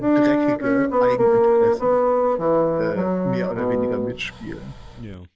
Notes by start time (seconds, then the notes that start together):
0.00 D4
0.59 C#4
0.90 B3
1.17 A#3
1.79 B3
2.38 E3
2.94 F#3
3.54 B2